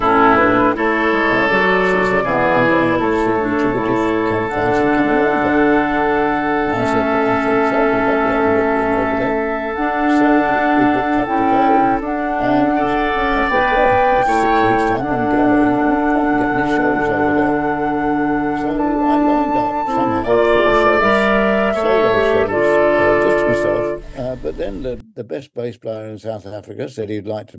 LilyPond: <<
  \new Staff \with { instrumentName = "flute" } { \time 4/4 \tempo 4 = 80 a'8 b'8 cis''4 d''2 | cis''2 fis''2~ | fis''4 e''2.~ | e''4 fis''2 g''4 |
fis''2 g''2 | fis''1~ | fis''4 a''2 d''4 | e''2 d''2 | }
  \new Staff \with { instrumentName = "oboe" } { \time 4/4 e'4 a'2 gis'4 | a'1~ | a'1~ | a'1~ |
a'4 d''2 cis''4 | a'1~ | a'2. d''4~ | d''4 cis''4 a'2 | }
  \new Staff \with { instrumentName = "clarinet" } { \time 4/4 cis'8 d'8 e'4 fis'4 b8 e'8~ | e'8 d'8 e'4 d'2~ | d'4 cis'2.~ | cis'4 d'2 e'4 |
d'4 a'4 b'4 e'4 | d'1~ | d'2~ d'8 e'8 f'4 | ais'4 a'8 g'8 f'2 | }
  \new Staff \with { instrumentName = "bassoon" } { \time 4/4 a,4 a8 gis8 fis4 e4 | a4 a,4 d2~ | d4 a2.~ | a4 d'2 cis'4 |
d'4. cis'8 b4 a4 | d'2 d2~ | d4 d'4. c'8 ais8 a8 | g4 a4 d2 | }
>>